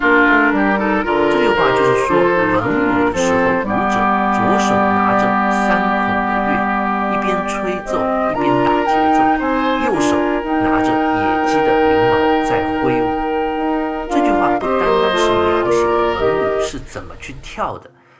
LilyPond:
<<
  \new Staff \with { instrumentName = "flute" } { \time 4/4 \tempo 4 = 115 ais'2. c''4~ | c''4 ais'4 c''4 d''4~ | d''1~ | d''2. dis''4 |
ais''4 g''4 gis''2 | g''1~ | g''2. f''4 | dis''2 d''4 dis''4 | }
  \new Staff \with { instrumentName = "oboe" } { \time 4/4 f'4 g'8 a'8 ais'2 | a'4 f'4 a'4 g'4~ | g'1~ | g'1 |
ais'2 c''4 ais'4~ | ais'1~ | ais'1 | c''2 ais'2 | }
  \new Staff \with { instrumentName = "clarinet" } { \time 4/4 d'4. dis'8 f'4 g'4 | f'8 dis'8 d'4 c'4 b4~ | b1~ | b2. c'4 |
f'4 dis'2 f'4 | dis'1~ | dis'2. f'4 | g'4 f'2 g'4 | }
  \new Staff \with { instrumentName = "bassoon" } { \time 4/4 ais8 a8 g4 d4 dis4 | f4 ais,4 f4 g4~ | g1~ | g2. c'4 |
d'4 dis'4 c'4 d'4 | dis'2 dis2~ | dis2 dis'4 d'4 | c'8 ais8 a4 ais4 dis4 | }
>>